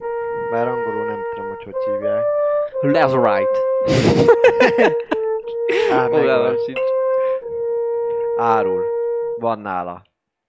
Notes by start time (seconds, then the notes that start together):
0.00 A#4
1.72 C5
2.01 D5
2.72 C5
4.04 A#4
5.09 A4
5.43 A#4
6.73 C5
7.42 A#4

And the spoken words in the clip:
Bár angolul nem tudom, hogy hogy hívják. Lazurite. Á, megvan. árul. Van nála.